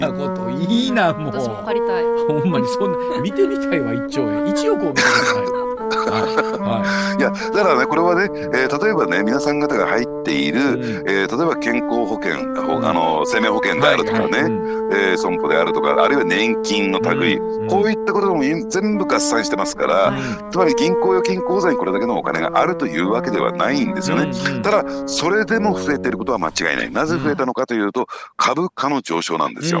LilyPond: \new Staff \with { instrumentName = "bassoon" } { \time 4/4 \tempo 4 = 73 fis4 gis4 ais4 b4 | cis'4 d'4 b4 a4 | g4 a4 d2~ | d2 d'4 c'4 |
b4 a2.~ | a2. d'4 | gis4 ais4 b4 e4 | f4 fis4 cis4 fis,4 | }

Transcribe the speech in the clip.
そんなこといいな、もう。私も借りたい。ほんまにそんな見てみたいわ1兆円。1億を見たことないわは いはい。いやだからねこれはね、えー例えばね皆さん方が入っている、うん。えー例えば健康保険、ほうん。あの生命保険であるとかね、はいはい。うん。えー損保であるとかあるいは年金の類、うん。こういったことも全部合算してますから、はい。つまり銀行預金口座にこれだけのお金があるというわけではないんですよね。うんうんただそれでも増えていることは間違いない。なぜ増えたのかというと、株価の上昇なんですよ。